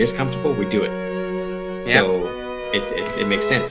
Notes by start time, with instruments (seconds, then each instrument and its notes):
0.00 cello F#3, viola F#4, violin A#4 C#5
2.21 cello B3, violin B4 D#5
2.59 cello A#3
2.95 cello G#3, viola G#4, violin E5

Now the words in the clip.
is comfortable, we do it. Yeah. So it, it it makes sense.